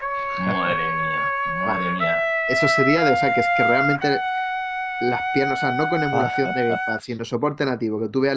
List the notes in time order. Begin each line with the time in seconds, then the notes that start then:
0.00 C#5
2.00 E5
2.97 F5
4.00 F#5